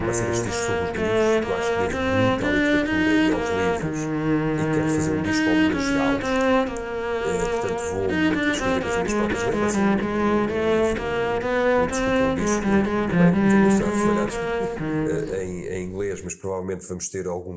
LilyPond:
\new Staff \with { instrumentName = "cello" } { \time 4/4 \tempo 4 = 126 ais,4 ais4 a4 ais4 | c'4 d'4 dis'4 ais4 | dis2. dis'4 | cis'4 c'4 ais2~ |
ais4 dis'8 d'8 c'8 ais8 gis8 ais8 | gis8 g8 gis4 a4 ais4 | b4 c'4 gis8 g8 gis8 f8 | g4 gis4 ais4 dis4 | }